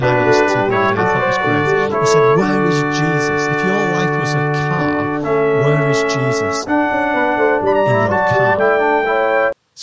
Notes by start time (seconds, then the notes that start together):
0.01 B3 D4 F#4 B4
0.23 A3
0.46 G3 G4
0.70 E4 C#5
0.95 F#3 F#4 A4 D5
1.19 C5
1.41 D3 A4
1.65 G3
1.90 A3 E4 C#5
2.37 D3 F#4 D5
4.78 D4
5.23 A3 C#4 E5
6.66 D4 F#5
6.91 C#4
7.13 B3 B4
7.37 A3 C5
7.61 G3 D5 B5
7.74 A#5
7.86 E4
8.09 F#3 F#4 A5
8.32 G3
8.56 A3 E4 G5
8.79 D4
9.05 E4 C#5